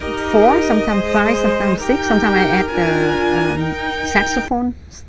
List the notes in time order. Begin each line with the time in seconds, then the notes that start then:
0.00 D#4 G4 A#4 D#5
0.87 G#3 G#4 C5
1.78 D#4 G4 A#4 G5
2.68 D4 F4 G#5
3.56 D#4 G5